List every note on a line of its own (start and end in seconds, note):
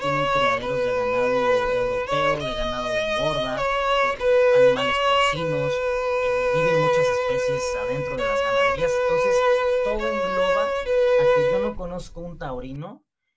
0.00 0.59 C#5
0.61 2.06 B4
2.06 2.36 C#5
2.40 3.56 D#5
3.56 4.16 C#5
4.19 4.76 B4
4.76 5.35 C#5
5.35 8.17 B4
8.18 8.77 C#5
8.77 9.96 B4
9.99 10.86 C#5
10.86 11.75 B4